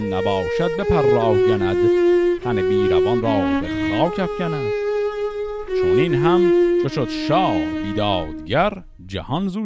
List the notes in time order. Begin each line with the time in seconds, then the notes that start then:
0.00 A#4
0.81 G#4
1.21 F#4
1.57 F4
2.42 F#4
3.24 C#4
3.62 D#4
4.04 G#4
5.67 F#4
6.07 F4
6.87 D#4